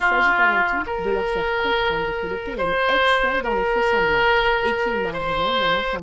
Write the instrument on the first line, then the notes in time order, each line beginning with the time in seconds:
oboe
0.00 F4
0.86 A#4
2.57 C5
3.43 A#4
5.13 C5